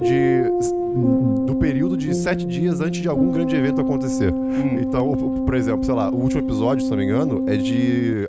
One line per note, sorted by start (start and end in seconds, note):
0.00 1.01 F4
1.01 2.06 C4
2.06 3.11 F3
3.13 8.13 C4